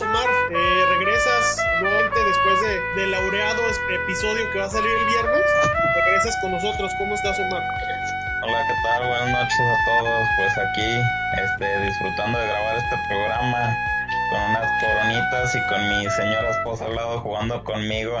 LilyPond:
\new Staff \with { instrumentName = "trumpet" } { \time 4/4 \tempo 4 = 115 a'8 b'8 cis''4 d''4 e''8 d''8 | cis''4 b'2.~ | b'4 cis''4 d''4 e''4 | fis''1~ |
fis''16 a''4 fis''8 g''8 a''4 gis''8.~ | gis''16 fis''2 gis''4.~ gis''16~ | gis''2. a''4 | gis''4 fis''4.~ fis''16 e''4~ e''16 | }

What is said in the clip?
Omar? Eh, ¿Regresas nuevamente después de, del laureado episodio que va a salir el viernes? ¿Regresas con nosotros? ¿Cómo estás, Omar? Hola, ¿qué tal? Buenas noches a todos. Pues aquí, este, disfrutando de grabar este programa con unas coronitas y con mi señora esposa al lado jugando conmigo